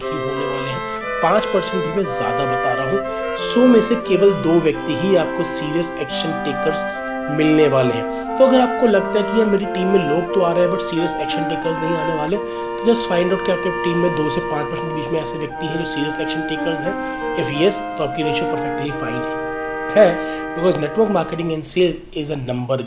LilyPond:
<<
  \new Staff \with { instrumentName = "flute" } { \time 4/4 \tempo 4 = 89 e''2. f''4 | e''4 d''2 c''4~ | c''4 d''4~ d''16 e''4.~ e''16~ | e''16 f''4 e''4 f''4 d''8.~ |
d''16 g''4 a''4 ais''4.~ ais''16~ | ais''2. g''4~ | g''2 f''2 | dis''1 | }
  \new Staff \with { instrumentName = "oboe" } { \time 4/4 c''4. d''8 c''4 d''4~ | d''8 c''4. b'4 g'4~ | g'1~ | g'16 a'4 ais'4 c''4 ais'8.~ |
ais'4~ ais'16 c''4 d''4.~ d''16~ | d''2. ais'4~ | ais'4 c''2 ais'8 gis'8 | g'1 | }
  \new Staff \with { instrumentName = "clarinet" } { \time 4/4 g'4 a'8 b'4 a'8 g'4~ | g'8 a'16 ais'16 a'4 g'8 f'8 e'4~ | e'4 b4~ b16 c'4.~ c'16~ | c'4~ c'16 g'4 f'4.~ f'16~ |
f'16 dis'2 f'4.~ f'16~ | f'2. dis'4~ | dis'2. d'4 | dis'1 | }
  \new Staff \with { instrumentName = "bassoon" } { \time 4/4 c'8 b8 a8 gis8 a4 b4 | c'4 f4 g4 c4~ | c4 g4~ g16 c'4 ais8.~ | ais16 a4 g4 a4 ais8.~ |
ais16 dis'8 d'8 c'4 ais4.~ ais16~ | ais2. dis4 | dis'8 d'8 c'8 ais8 gis4 ais4 | dis1 | }
>>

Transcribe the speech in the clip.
ही होने वाले हैं। पाँच परसेंट भी मैं ज़्यादा बता रहा हूँ। सो में से केवल दो व्यक्ति ही आपको सीरियस एक्शन टेकर्स मिलने वाले हैं। तो अगर आपको लगता है कि यार मेरी टीम में लोग तो आ रहे हैं बट सीरियस एक्शन टेकर्स नहीं आने वाले तो जस्ट फाइंड आउट कि आपके टीम में दो से पाँच परसेंट के बीच में ऐसे व्यक्ति हैं जो सीरियस एक्शन टेकर्स हैं। इफ़ येस तो आपकी रेशियो परफेक्टली फाइन है। है because network marketing and sales is a number